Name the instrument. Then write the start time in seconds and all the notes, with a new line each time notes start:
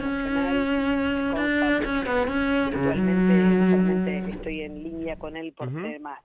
cello
0.00 C#4
1.36 D4
1.84 C#4
2.06 B3
2.27 C#4
2.74 C#3
2.94 F#3